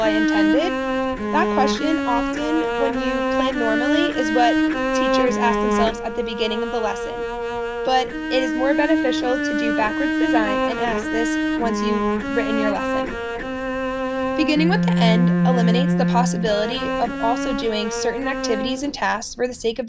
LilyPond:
\new Staff \with { instrumentName = "cello" } { \time 4/4 \tempo 4 = 102 dis'4 c'4 gis4 cis'4 | ais4 c'4 d'4 dis'4 | c'4 gis4 ais2~ | ais4.~ ais16 dis'2 d'16~ |
d'8. dis'4 c'8 ais16 gis16 dis'4 gis16~ | gis8. cis'4 c'8 ais8 c'4~ c'16~ | c'8. f2.~ f16 | ais8 c'8 cis'4 ais4 c'4 | }